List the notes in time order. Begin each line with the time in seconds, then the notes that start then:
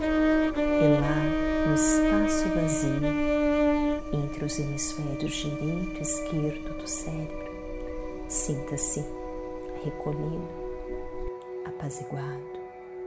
0.00 D#4
0.55 D4
1.02 D#4
3.01 D4
3.99 D#4